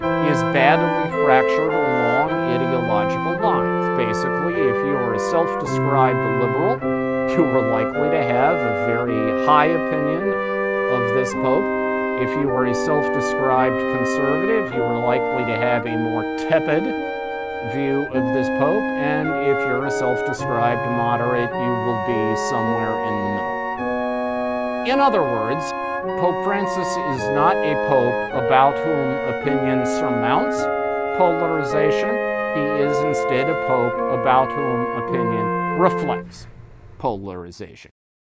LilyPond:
<<
  \new Staff \with { instrumentName = "trumpet" } { \time 4/4 \tempo 4 = 53 g''4 e''8 f''8 g''4 d''4~ | d''4 c''4 e''4 f''4 | dis''4 d''4 c''4 d''4 | dis''4 f''4 g''2 |
gis''4 f''8 fis''8 gis''4 ais''4~ | ais''4 gis''2 ais''4 | gis''4 fis''2 f''4 | dis''4 f''4 cis''4 c''4 | }
  \new Staff \with { instrumentName = "horn" } { \time 4/4 c''8 b'8 c''2. | b'4 g'4 c''4 d''4 | c''4 b'4 g'2~ | g'4 ais'2. |
c''4 gis'4 cis''2~ | cis''4 dis''4 cis''2 | c''4 cis''4 dis''4. cis''8 | c''2~ c''8 ais'4 a'8 | }
  \new Staff \with { instrumentName = "trombone" } { \time 4/4 e'8 d'8 c'8 d'8 e'8 c'8 a'4 | g'8 f'8 e'4 g'4 gis'4 | g'2 dis'4 d'4 | c'4 d'4 dis'2~ |
dis'4 cis'8 dis'8 f'4 fis'4~ | fis'2 f'4 fis'8 f'8 | dis'4 ais'4 gis'2~ | gis'4 f'2. | }
  \new Staff \with { instrumentName = "tuba" } { \time 4/4 e4 a4 e4 f4 | g4 c4 c'4 b4 | c'4 g4 c'4 b4 | c'4 ais4 dis'4 cis'4 |
c'4 cis'4 cis4 fis8 gis8 | ais4 b4 cis'4 fis4 | gis4 ais4 c'4 cis'4 | gis4 a4 ais4 f4 | }
>>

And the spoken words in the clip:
is badly fractured along ideological lines. Basically, if you are a self described liberal, you are likely to have a very high opinion of this Pope. If you were a self described conservative, you are likely to have a more tepid view of this Pope, and if you're a self described moderate, you will be somewhere in the middle. In other words, Pope Francis is not a pope about whom opinion surmounts polarization. He is instead a pope about whom opinion reflects polarization.